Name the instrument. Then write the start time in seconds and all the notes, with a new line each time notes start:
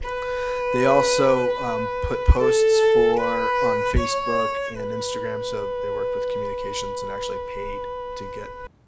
violin
0.03 B4
2.38 A4
3.17 B4
3.96 C#5
4.74 B4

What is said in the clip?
They also um, put posts for on Facebook and Instagram, so they worked with communications and actually paid to get